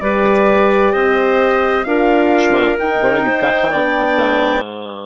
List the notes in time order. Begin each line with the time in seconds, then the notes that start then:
0.00 G3 G4 B4 D5
0.92 C4 C5 D#5
1.83 D4 F4 A#4 F5
2.79 D#4 G5
3.25 C5
3.70 B3 D4 D5